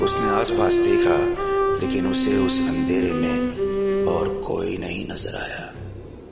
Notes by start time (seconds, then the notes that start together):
0.00 G4
0.47 F4
1.36 G4
1.80 C4
3.09 B3
3.56 G3